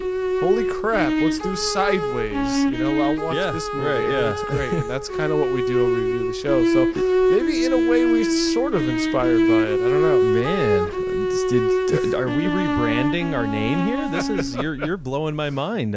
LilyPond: \new Staff \with { instrumentName = "viola" } { \time 4/4 \tempo 4 = 132 fis'2 dis'4 gis'4~ | gis'4 cis'4 dis'4 gis'4~ | gis'2.~ gis'16 fis'8.~ | fis'2~ fis'16 e'4 fis'8.~ |
fis'16 e'2. dis'8.~ | dis'16 e'4 fis'4.~ fis'16 gis'4 | fis'2. d'4~ | d'4 cis'2. | }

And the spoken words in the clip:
Holy crap! Let's do Sideways. You know, I'll watch Yeah, this movie. right, yeah. it's great, and that's kind of what we do and review the show. So maybe in a way we're sort of inspired by it. I don't know. Man, did are we rebranding our name here? This is you're you're blowing my mind.